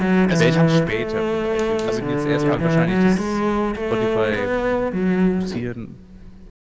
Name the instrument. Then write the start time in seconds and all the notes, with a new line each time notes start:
cello
0.00 F#3
0.29 E3
0.88 A3
2.01 D3
2.59 E3
2.88 F#3
3.17 G#3
3.75 A3
4.35 B3
4.92 F#3